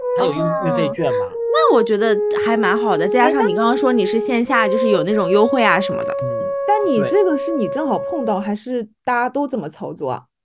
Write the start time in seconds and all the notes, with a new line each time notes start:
0.00 B4
0.35 D#5
0.62 C#5
0.97 B4
1.31 A#4
1.91 G#4
4.46 C5
5.07 C#5